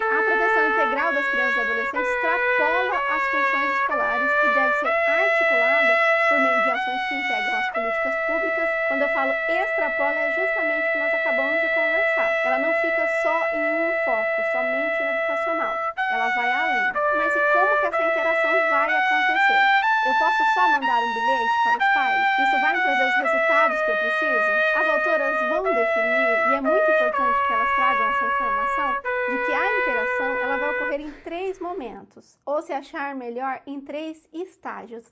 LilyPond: \new Staff \with { instrumentName = "trumpet" } { \time 4/4 \tempo 4 = 62 a'4 cis''4 b'4 cis''4 | d''4 e''2 fis''4 | e''1~ | e''1~ |
e''8 fis''4 d''4 e''4 fis''8 | g''8 a''4 ais''4 g''4 fis''8 | e''8 dis''2 e''4 dis''8 | cis''2 b'2 | }